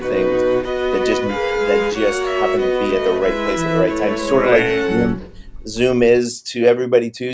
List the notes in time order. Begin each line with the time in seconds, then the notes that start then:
0.00 B2 D#4 F#4 B4
0.63 B3 F#4 B4 D#5
1.28 A#3 G#4 F5
1.59 G#3
1.93 A#3 F#4 C#5 F#5
2.26 E5
2.56 B3 B4 D#5
2.91 A3
3.21 G#3 E4 E5
3.56 E3
3.88 A3 C#5
4.21 G#3
4.49 A3 C#4 A4 F#5
4.87 F#3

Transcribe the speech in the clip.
things that just that just happened to be at the right place at the right time. Sort right. of like Zoom, Zoom is to everybody too.